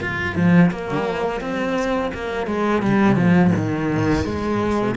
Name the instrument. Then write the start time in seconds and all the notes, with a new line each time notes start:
cello
0.00 F4
0.35 F3
0.71 A#3
1.41 C4
2.14 A#3
2.46 G#3
2.82 G3
3.16 F3
3.55 D#3
4.24 G#3